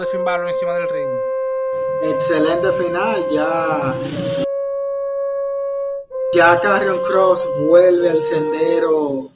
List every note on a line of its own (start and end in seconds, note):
0.00 4.11 C5
4.13 6.06 C#5
6.10 7.99 C5
7.99 8.96 A#4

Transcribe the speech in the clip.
de Finn Balor encima del ring. Excelente final, ya. Ya Carrion Cross vuelve al sendero